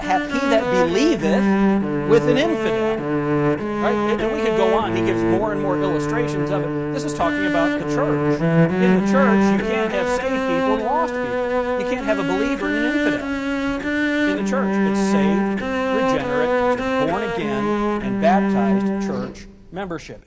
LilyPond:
\new Staff \with { instrumentName = "cello" } { \time 4/4 \tempo 4 = 100 d'8 cis'8 b8 a8 g4 d4 | a4 d4 gis4 a4 | a,4 d2. | d'4 d4 e8 fis8 g4 |
a8 b8 c'4 b2 | cis'4 d'4 cis'4 d'4 | g2 c'4 b4 | c'8 ais8 gis4 g2 | }